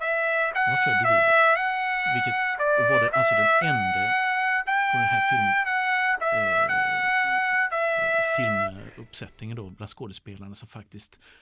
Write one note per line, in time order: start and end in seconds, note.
0.00 0.51 E5
0.55 1.04 F#5
1.04 1.55 E5
1.55 2.58 F#5
2.59 3.10 D5
3.12 3.61 E5
3.61 4.64 F#5
4.66 5.65 G5
5.65 6.16 F#5
6.20 6.68 E5
6.68 7.70 F#5
7.70 8.73 E5